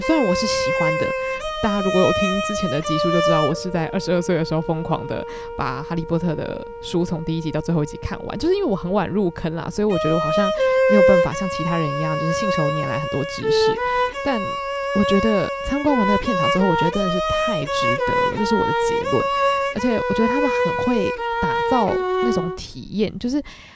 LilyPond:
\new Staff \with { instrumentName = "violin" } { \time 4/4 \tempo 4 = 85 c''2 dis''2 | d''4 ais'2.~ | ais'1~ | ais'2 dis''4 c''4 |
cis''2. a'8 b'8 | cis''2~ cis''8 b'8 cis''8 ais'8 | dis''4 cis''8 b'8 ais'4 cis''4 | b'2 ais'4 fis'4 | }